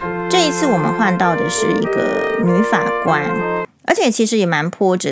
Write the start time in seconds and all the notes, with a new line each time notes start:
0.00 F3 F4 A4 C5
1.21 A#3 A#4 D5
1.56 A3
1.82 G3 G4 D#5
2.11 A3
2.44 A#3 F4 D5
3.06 F3 A4 C5
3.39 D#4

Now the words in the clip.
这一次我们换到的是一个女法官，而且其实也蛮波折。